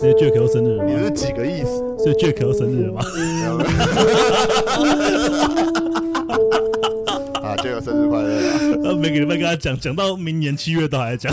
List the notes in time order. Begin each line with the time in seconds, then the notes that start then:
0.00 A3
0.78 D4
1.19 C#4
1.58 B3
1.97 A3
2.36 G#3
2.77 F#3
3.13 E3
3.95 A3
4.75 D4
5.52 E4
6.32 A3
7.09 C#4
7.89 D4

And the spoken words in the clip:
所以 Jack 又生日了吗？你是几个意思？所以 Jack 又生日了吗？没有没有。啊，这个生日快乐啊！呃，每个礼拜跟他讲，讲到明年七月都还在讲。